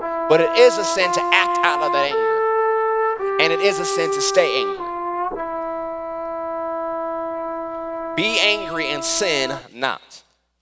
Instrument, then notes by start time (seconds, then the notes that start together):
trombone
0.00 E4
1.00 F4
2.09 A4
3.19 G4
4.78 F4
5.34 E4